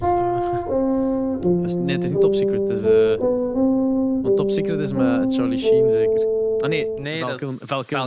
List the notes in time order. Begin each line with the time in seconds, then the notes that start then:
0.01 F4
0.68 C4
1.42 F3
2.13 G3
2.82 A3
3.20 B3
3.54 C4
4.24 G3
4.94 C4
5.62 A3